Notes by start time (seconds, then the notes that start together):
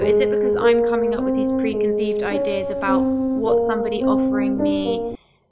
0.00 G#3
0.60 A#3
1.17 C4
1.72 G#3
2.30 C#4
2.86 C4
3.46 A#3
4.00 C4
4.59 D4
4.85 A#3